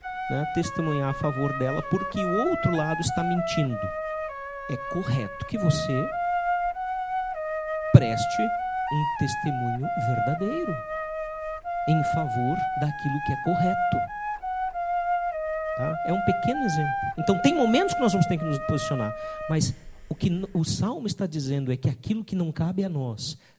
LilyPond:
\new Staff \with { instrumentName = "flute" } { \time 4/4 \tempo 4 = 98 fis''4 cis''4 dis''4 cis''8 dis''8 | e''8 gis''8 fis''8 e''8 dis''4 cis''4~ | cis''4 dis''4 f''4 fis''4 | dis''4 f''4 fis''8 ais''8 gis''8 fis''8 |
f''4 dis''2 f''4 | fis''4 gis''4 f''4 gis''8 fis''8 | f''4 dis''4 f''4 g''4 | f''2 dis''2 | }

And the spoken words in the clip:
né, testemunhar a favor dela, porque o outro lado está mentindo. É correto que você preste um testemunho verdadeiro em favor daquilo que é correto. Tá? É um pequeno exemplo. Então, tem momentos que nós vamos ter que nos posicionar, mas o que o Salmo está dizendo é que aquilo que não cabe a nós,